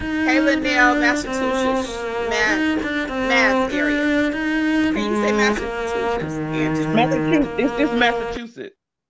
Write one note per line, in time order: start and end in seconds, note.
0.00 0.62 D#4
0.62 1.24 D4
1.25 1.84 C4
1.84 2.46 A#3
2.46 2.77 D#4
2.82 3.08 D4
3.08 3.70 C4
3.70 4.32 D4
4.32 4.94 D#4
4.94 5.56 G#3
5.58 6.20 A#3
6.21 7.42 D#3
7.42 8.35 A#3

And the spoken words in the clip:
Hey Linnell, Massachusetts, Mass, Mass area. Can you say Massachusetts, Angela? Massachusetts. It's just Massachusetts.